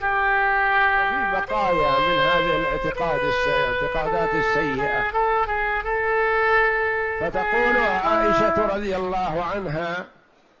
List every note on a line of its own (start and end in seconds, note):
0.00 1.46 G4
1.48 2.94 C5
2.95 4.04 B4
4.04 4.77 A4
4.77 5.13 G#4
5.13 5.47 A4
5.47 5.83 G#4
5.83 7.30 A4
7.33 8.02 G#4
8.02 8.75 E4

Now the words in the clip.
وفي بقايا من هذه الاعتقاد الاعتقادات السيئة. فتقول عائشة رضي الله عنها